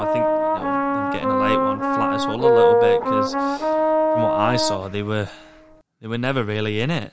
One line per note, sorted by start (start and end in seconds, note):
0.00 0.60 D#4
0.61 1.20 C#4
1.20 1.78 C4
1.78 2.38 C#4
2.40 3.00 A#3
3.03 3.30 C4
3.30 3.60 C#4
3.60 4.80 D#4